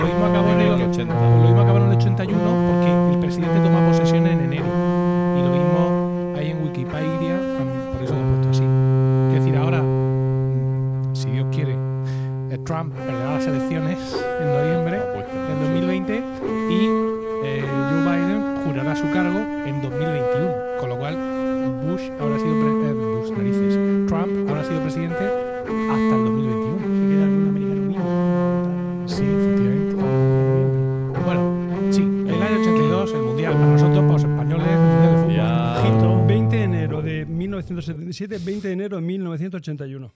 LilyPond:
\new Staff \with { instrumentName = "double bass" } { \time 4/4 \tempo 4 = 52 f4 ais,4 f4 e4 | f2 c'4 c4~ | c2.~ c16 c'8.~ | c'16 b4 c'4 a4 cis'8.~ |
cis'16 d'4 b4 c'4 a8.~ | a16 g4 c'8 b8 a4 g8.~ | g16 f4 g8. c4 f8 g8 | a4 d4 e4 a,4 | }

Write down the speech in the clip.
lo mismo acabó en el, que fue 80. Pues lo mismo acabó en el 81 porque el presidente toma posesión en enero. Y lo mismo hay en Wikipedia, por eso lo han puesto así. Quiero decir, ahora, mm, si Dios quiere, eh, Trump perderá las elecciones en noviembre No del mucho. 2020 y eh, Joe Biden jurará su cargo en 2021. Con lo cual, Bush habrá sido. eh, Bush, narices. Trump habrá sido presidente hasta el 2021. Si queda algún americano vivo para votar a Sí, efectivamente. de aquí a noviembre. Bueno, Sí, el año 82, el Mundial. Para nosotros, para los españoles, el Pues Mundial el de Fútbol. Mundial. Ojito. 20 de enero de 1977, 20 de enero de 1981.